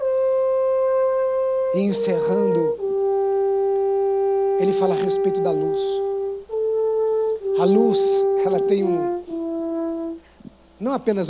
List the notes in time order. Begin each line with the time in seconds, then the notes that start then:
0.00 C5
1.88 A#4
2.78 G4
6.49 A4
7.41 G4
8.78 F4
9.27 E4